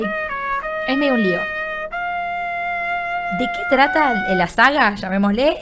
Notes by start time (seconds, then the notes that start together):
0.00 D#5
0.28 C#5
0.62 D#5
1.91 F5
3.83 F#5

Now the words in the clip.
Y... Es medio un lío. ¿De qué trata la saga, llamémosle?